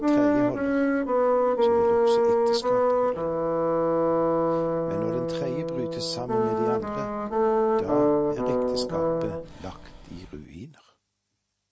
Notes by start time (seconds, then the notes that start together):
0.00 D4
0.54 C#4
1.06 B3
1.56 A#3
2.61 B3
3.14 E3
6.27 A3
6.81 G#3
7.29 A3
7.85 D3
8.34 B2
8.88 E3